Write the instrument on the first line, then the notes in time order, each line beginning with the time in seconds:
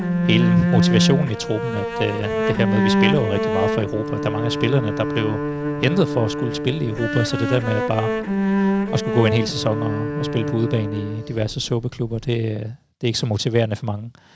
cello
0.00 F3
1.29 A#3
2.23 A3
2.56 G3
3.16 A3
3.81 D3
6.98 D4
7.29 C#4
7.61 B3
7.91 A3
8.26 G3
8.87 A3
9.48 D3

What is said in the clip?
hele motivationen i truppen, at øh, det her med, at vi spiller jo rigtig meget for Europa. Der er mange af spillerne, der blev hentet for at skulle spille i Europa, så det der med at bare at skulle gå en hel sæson og, og spille på udebane i diverse suppeklubber, det, øh, det er ikke så motiverende for mange.